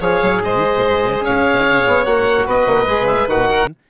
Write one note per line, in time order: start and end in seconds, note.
0.00 0.20 F3
0.00 2.05 G#4
0.00 0.41 C#5
0.00 0.42 F5
0.22 0.42 F#3
0.43 1.20 G#3
0.43 1.24 C5
0.43 1.24 D#5
1.20 1.81 C#4
1.20 2.45 C#5
1.20 2.05 F5
1.87 2.05 B3
2.05 2.46 A#3
2.05 2.87 F#4
2.05 2.46 F#5
2.45 2.66 B3
2.45 3.48 B4
2.45 3.07 D#5
2.66 2.86 A#3
2.86 3.26 G#3
2.86 3.28 G#4
3.07 3.27 E5
3.26 3.67 D#3
3.26 3.67 F#4
3.26 3.67 F#5
3.49 3.67 A#4